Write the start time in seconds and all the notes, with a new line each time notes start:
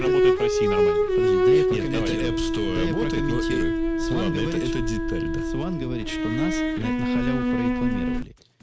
0.00 F#4
0.36 G#4
1.08 F#4
1.77 E4
6.06 D#4
6.82 B3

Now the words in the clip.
да- работает в России нормально. Подожди, да я Нет, это прокомментирую. App Store да я работает, но... прокомментирую. э, Сван Ладно, это, говорит, это деталь, да. Сван говорит, что нас на, на халяву прорекламировали.